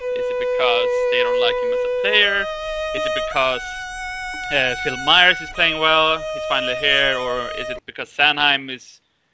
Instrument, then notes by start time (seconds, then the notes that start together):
violin
0.00 B4
2.22 D#5
3.30 F#5
5.54 D#5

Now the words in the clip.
Is it because they don't like him as a player? Is it because uh, Phil Myers is playing well? He's finally here, or is it because Sanheim is